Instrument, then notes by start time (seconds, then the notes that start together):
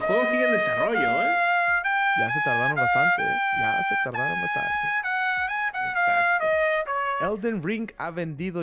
trumpet
0.00 D#5
0.93 F5
1.84 G5
2.28 G#5
2.75 F5
3.17 G5
4.13 G#5
5.03 F#5
5.48 G#5
5.73 F#5
5.95 F5
6.40 D#5
6.86 C#5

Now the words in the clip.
juego sigue en desarrollo, ¿eh? Ya se tardaron bastante, ¿eh? Ya se tardaron bastante. Exacto. Elden Ring ha vendido